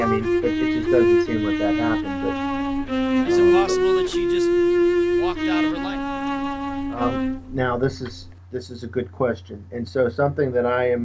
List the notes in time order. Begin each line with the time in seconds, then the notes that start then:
0.00 G4
0.24 F4
0.42 D#4
0.85 F4
1.26 D#4
2.03 C#4
2.88 C4
3.26 F4
3.65 F#4
4.12 F4
5.35 D#4
5.73 C#4
6.97 C4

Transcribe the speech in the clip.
I mean, but it just doesn't seem like that happened. But is it um, possible but, that she just walked out of her life? Um, now this is this is a good question, and so something that I am